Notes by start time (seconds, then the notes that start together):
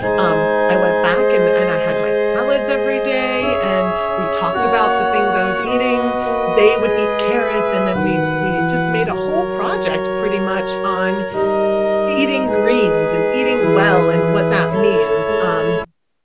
0.00 G#3 D#4 C5 G#5
1.16 G#4 D#5
3.40 C#4 C#5 E5
4.53 A#3 F#4 F#5
5.66 B3 B4 D#5
6.25 A#3
6.80 G#3 G#4
7.39 E5
7.93 D#3 F#4 F#5
8.48 E3
9.05 F#3 A#4 C#5
11.32 G3 D#4 D#5
12.46 G#3 G#4 B4
13.59 E3 E4
14.71 A3 A4 C#5
15.27 G#3